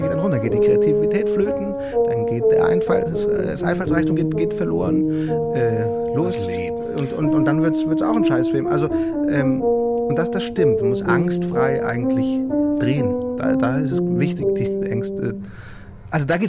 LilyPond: \new Staff \with { instrumentName = "tuba" } { \time 4/4 \tempo 4 = 125 cis'4 gis2 cis'4 | ais4 a4 ais8 gis8 fis8 f8 | dis4 gis4 dis4 ais4~ | ais2. dis'4~ |
dis'4 e'4 f'8 e'8 d'8 c'8 | ais2 a8 g8 f4 | ais4 c'4 d'4 b4 | c'4 f4 g2 | }